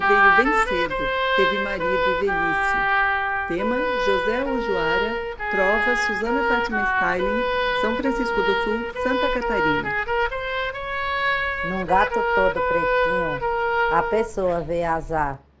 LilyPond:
\new Staff \with { instrumentName = "oboe" } { \time 4/4 \tempo 4 = 134 g'4 a'8 b'8 c''2 | b'4 g'2. | b'2 ais'2 | gis'2 ais'4 fis'4 |
b'2 ais'2 | b'4 ais'4 gis'8 ais'8 c''4 | cis''2~ cis''8 b'8 ais'4 | b'2 ais'2 | }